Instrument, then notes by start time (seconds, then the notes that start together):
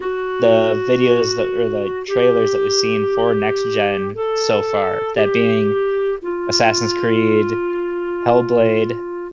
clarinet
0.00 F#4
2.07 G4
4.14 A4
5.15 G4
6.22 F4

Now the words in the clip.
the videos that or the trailers that we've seen for next gen so far. That being Assassin's Creed, Hellblade,